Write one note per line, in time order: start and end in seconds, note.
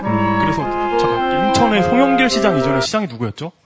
0.00 0.57 G3
0.00 0.60 E4
0.00 0.57 C#5
0.00 0.59 A#5
0.57 0.88 G#3
0.57 1.43 F4
0.57 2.55 C5
0.57 1.15 G#5
0.90 1.17 A#3
1.15 1.72 C4
1.15 1.72 G5
1.43 1.72 E4
1.72 2.27 F3
1.72 2.29 G#4
1.72 2.30 F5
2.27 2.84 C4
2.27 2.85 G4
2.27 2.85 E5
2.60 2.85 A#4